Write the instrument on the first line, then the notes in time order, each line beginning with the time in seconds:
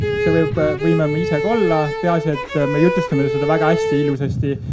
violin
0.00 G#4
0.55 F#4
0.78 G#4
1.03 A4
2.33 B4
2.48 C#5
2.58 B4
3.11 A4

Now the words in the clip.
see võib, võime me ise ka olla, peaasi, et me jutustame seda väga hästi, ilusasti,